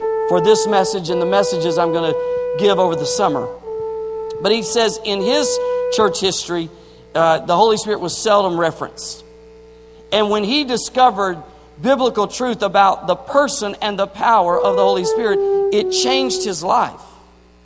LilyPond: \new Staff \with { instrumentName = "horn" } { \time 4/4 \tempo 4 = 116 a'2 b'2~ | b'2. a'4~ | a'2 b'2 | a'1~ |
a'1~ | a'1~ | a'1 | b'4 a'8 g'4 fis'4. | }